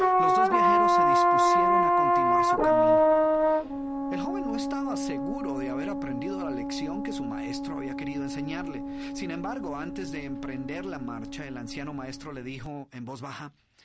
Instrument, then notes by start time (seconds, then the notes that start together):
trombone
0.00 F#4
0.51 F4
2.60 D#4
3.62 C#4